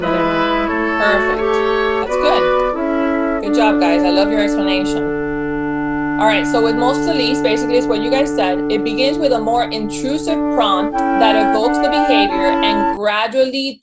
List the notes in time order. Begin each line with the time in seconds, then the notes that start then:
0.00 G#3 E4 B4 E5
0.66 A3 A4 C#5
1.02 F#4
1.37 G4 A4 C#5
2.05 B3 F#4 B4 D5
2.71 C#4 E4 A4 E5
3.40 D4 F#5
4.77 D3
10.25 D4
10.91 C#4 E4 G5
11.59 D4 F#5
11.94 G5
12.27 C#4 E4 A5